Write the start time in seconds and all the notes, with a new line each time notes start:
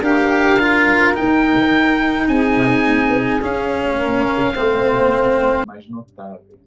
0.00 D4 G4 A#4 F5
0.59 F4
1.13 D#4 G5
2.27 C4 G#4 G#5
3.41 C#4 F5
3.96 A#4
4.54 A3 C4 C5